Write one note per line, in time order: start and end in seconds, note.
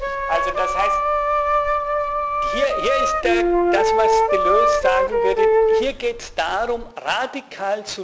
0.00 0.54 C#5
0.54 2.68 D5
2.68 3.22 D#5
3.22 3.76 F4
3.76 4.28 A4
4.28 4.81 D5
4.82 5.09 C5
5.10 5.35 A#4
5.35 5.89 A4